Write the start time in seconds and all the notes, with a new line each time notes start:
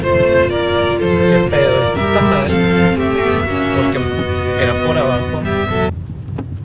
0.00 A3 F4 C5
0.48 A#3 A#4 D5
0.98 F3 A4 C5
1.47 A#3 A#4 D5
1.95 G3 G4 E5
2.45 F3 C4 A4 F5
2.95 A3 G4 E5
3.22 B3
3.44 A#3 C#4 F#4
3.93 B3 D#5
5.41 G3 G4 E5
5.69 F#3 A4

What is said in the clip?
¿Qué pedo? Esto está mal porque era por abajo,